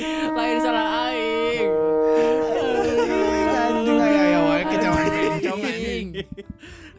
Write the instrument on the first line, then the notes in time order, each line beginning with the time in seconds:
bassoon
0.00 D#4
1.53 D#3
3.07 D#4
3.85 D4
4.62 D#4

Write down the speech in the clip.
Lain salah aing. Anjing, anjing aya aya wae kicauan bencong anjing.